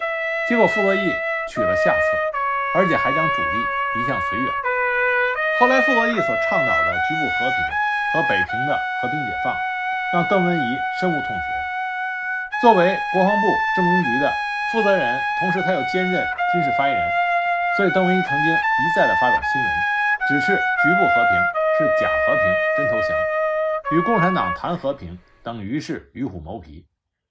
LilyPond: \new Staff \with { instrumentName = "trumpet" } { \time 4/4 \tempo 4 = 78 e''2 dis''4 cis''4~ | cis''2 b'4 dis''4 | e''4 fis''4 gis''4 fis''4~ | fis''1~ |
fis''16 gis''4 a''4 gis''4.~ gis''16~ | gis''16 fis''4 f''2 fis''8 gis''16~ | gis''16 a''4 gis''4 fis''8. f''4 | dis''2. cis''4 | }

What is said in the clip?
结果傅作义取了下策。而且还将主力移向绥远。后来，傅作义所倡导的局部和平和北平的和平解放，让邓文仪深恶痛绝。作为国防部政工局的负责人，同时他又兼任军事发言人，所以邓文仪曾经一再的发表新闻，指示局部和平是假和平、真投降，与共产党谈和平等于是与虎谋皮。